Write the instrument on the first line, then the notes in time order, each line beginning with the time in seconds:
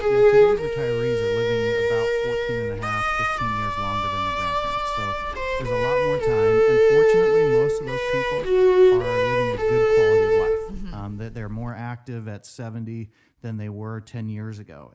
viola
0.00 G#4
0.58 A#4
2.82 D#5
3.37 D5
5.36 C5
5.65 B4
6.20 A4
7.87 B4
8.44 F#4
9.00 B4
9.57 A4